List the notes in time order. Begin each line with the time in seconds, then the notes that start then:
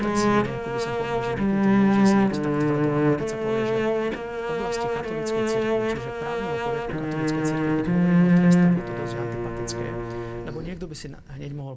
0.00 G#3
0.45 A#3
1.38 G3
2.31 D3
3.19 A3
4.14 A#3
5.03 A3
5.96 A#3
6.91 D#3
7.86 F3
8.76 A#2